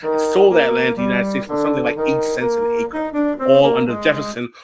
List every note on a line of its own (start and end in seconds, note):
0.02 0.50 D#3
0.50 0.96 A#3
0.96 1.44 G3
1.48 1.95 D3
1.95 2.39 D#3
2.39 2.88 A#3
2.92 3.12 D#4
3.12 3.37 D4
3.38 3.62 C4
3.62 3.86 A#3
3.86 4.35 G#3